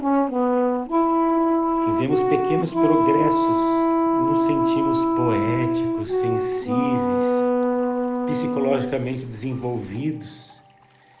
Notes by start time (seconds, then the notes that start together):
0.00 C#4
0.29 B3
0.87 E4
2.05 F#4
2.69 E4
6.04 F#4
6.61 B3